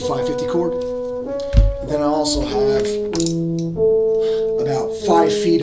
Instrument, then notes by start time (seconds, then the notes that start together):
tuba
0.00 B3
1.25 C#4
1.89 D4
2.49 G#3
3.11 E3
3.75 A3
5.00 G#3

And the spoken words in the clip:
550 cord. And then I also have about five feet